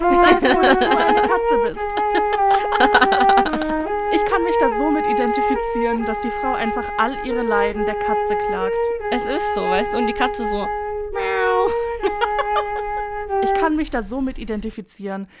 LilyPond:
\new Staff \with { instrumentName = "flute" } { \time 4/4 \tempo 4 = 140 f'4 fis'4 gis'4 ais'4 | gis'4. g'8 gis'4 g'4 | dis'4 gis'4 ais'4 gis'4~ | gis'4 ais'4 gis'2~ |
gis'4 ais'4 gis'2 | ais'4 gis'2.~ | gis'2 ais'2 | gis'2. g'4 | }